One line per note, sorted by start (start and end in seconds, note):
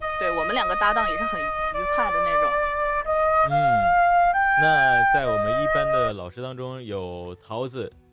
0.00 1.73 D#5
1.73 3.04 D5
3.04 3.48 D#5
3.49 4.33 F5
4.33 5.20 G5
5.23 6.10 D#5